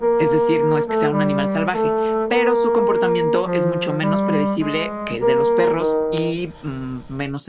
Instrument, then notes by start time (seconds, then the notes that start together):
bassoon
0.00 A#3
0.87 A3
1.11 G3
1.73 A3
2.29 A#3
3.45 F3
4.01 G3
4.59 G#3
5.20 A#3
5.76 D#3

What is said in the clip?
Es decir, no es que sea un animal salvaje, pero su comportamiento es mucho menos predecible que el de los perros y mm, menos